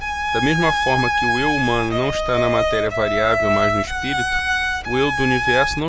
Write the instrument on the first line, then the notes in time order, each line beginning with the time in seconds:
violin
0.00 G#5
1.90 D#5
2.90 E5
3.86 F#5
4.84 G#5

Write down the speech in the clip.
Da mesma forma que o eu humano não está na matéria variável, mas no espírito, o eu do universo não